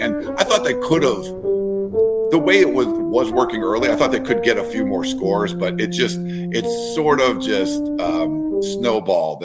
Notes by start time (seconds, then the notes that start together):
0.00 D4
0.25 C#4
0.46 B3
0.94 F#3
1.42 G3
1.92 A3
2.37 D4
2.83 E4
3.31 F4
3.52 E4
3.79 D4
4.03 C4
4.27 A#3
4.74 C4
5.20 F3
6.61 A#3
7.09 C4
7.55 D4
8.04 D#4
8.50 G3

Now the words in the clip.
And I thought they could have the way it was was working early, I thought they could get a few more scores, but it just it's sort of just um, snowballed.